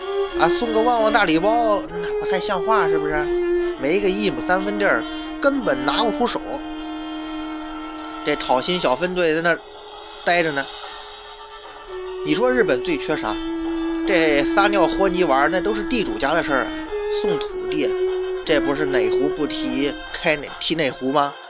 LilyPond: \new Staff \with { instrumentName = "viola" } { \time 4/4 \tempo 4 = 96 g'8 f'8 dis'8 d'8 dis'4 gis'4 | g'4 f'4 dis'2~ | dis'4 d'4 dis'2~ | dis'2 gis'2~ |
gis'2. fis'4~ | fis'4 e'2.~ | e'2 dis'4 gis'4 | fis'4. e'8 fis'4 dis'4 | }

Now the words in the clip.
啊，送个旺旺大礼包那不太像话是不是？没个一亩三分地儿根本拿不出手。这讨薪小分队在那待着呢。你说日本最缺啥？这撒尿和泥玩那都是地主家的事儿啊。送土地，这不是哪壶不提开哪提哪壶吗？